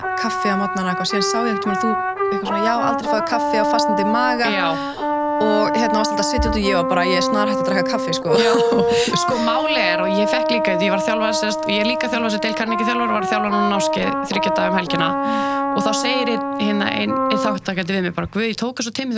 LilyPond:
\new Staff \with { instrumentName = "trombone" } { \time 4/4 \tempo 4 = 109 fis'2 g'4 fis'4 | g'8 e'8 cis'8 d'16 e'16 d'2 | cis'4 d'2. | c'2. ais4~ |
ais8 f'8 dis'2.~ | dis'2. f'4 | fis'8 f'8 dis'8 cis'8 dis'4 cis'4~ | cis'2. c'4 | }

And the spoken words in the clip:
kaffi á mótnana eitthvað, síðan sá ég einhvern veginn að þú eitthvað svona, já, aldrei fáið kaffi á fastandi maga. Já, og hérna varst alltaf að sitja út og ég var bara, ég er snar hægt að drakka kaffi, sko. Já, sko máli er og ég fekk líka ég var þjálfað sérst, ég er líka þjálfað sér deilkarningi þjálfur og var þjálfað núna náski þryggjata um helgina. Og þá segir hérna einn ein þáttakandi við mig bara, Guð, ég tók þessu tími